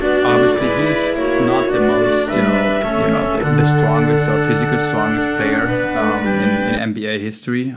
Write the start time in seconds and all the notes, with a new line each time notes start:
0.00 B3 D4 F#4 D5
0.26 A3
0.58 G#3 E4 B4
1.15 A#3 F#4 C#5
1.68 B3 D4 D5
1.99 A3
2.27 G3 B4 E5
2.83 A3 C#4 A4
3.41 D3 D4 F#5
5.10 D4
5.37 C#4
5.67 B3 B4
5.96 A3
6.22 G3 G5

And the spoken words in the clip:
Obviously, he's not the most you know you know the, the strongest or physical strongest player um, in in NBA history.